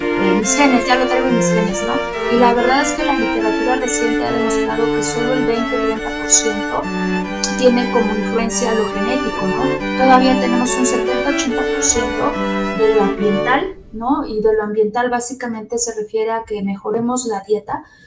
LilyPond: <<
  \new Staff \with { instrumentName = "violin" } { \time 4/4 \tempo 4 = 141 ais'4 f''4 d''4 c''4 | d''4 e''4 f''4 g''4 | a''4 fis''4 e''4 fis''4~ | fis''4 e''4 fis''2 |
a''4 g''2. | ais''4 a''2 g''4 | a''2 g''4 fis''4~ | fis''4 e''2 d''4 | }
  \new Staff \with { instrumentName = "violin" } { \time 4/4 f'4 c''4. ais'4 a'8 | ais'2 c''8 d''8 c''8 ais'8 | a'1~ | a'1~ |
a'4 b'2. | d''2~ d''8 c''8 b'4 | d''4 cis''4 d''8 e''8 a'4 | b'2 a'8 g'8 fis'4 | }
  \new Staff \with { instrumentName = "viola" } { \time 4/4 d'4 c'8 f'2~ f'8~ | f'4 g'4 f'8 d'8 e'4~ | e'4 d'4 cis'4 d'4~ | d'4 cis'4 d'2~ |
d'1 | g'2 fis'4 d'4~ | d'8 e'8 fis'4. e'8 d'4~ | d'2 cis'4 a4 | }
  \new Staff \with { instrumentName = "cello" } { \time 4/4 ais4 a4 ais4 f4 | ais4 a8 g8 a8 b8 c'4 | cis'4 d'4 a4 d4~ | d4 a4 d'2 |
fis4 g2.~ | g4 d'4 d4 g4~ | g4 a4 b8 cis'8 d'8 cis'8 | b8 a8 g4 a4 d4 | }
>>